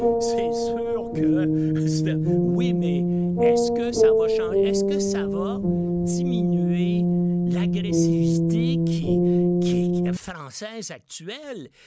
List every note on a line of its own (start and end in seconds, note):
0.00 1.12 A#3
1.12 2.25 D#3
2.25 3.37 F3
3.37 3.93 A#3
3.95 4.50 A3
4.50 5.62 G3
5.62 7.88 F3
7.88 9.02 E3
9.05 10.17 F3